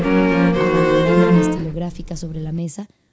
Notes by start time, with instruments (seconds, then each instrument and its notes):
0.00 cello F#3, viola A#3, violin C#4 A#4
0.29 cello F3
0.52 cello D#3, violin F#4 C5
1.04 cello F3, viola A3, violin F4
1.32 violin D#4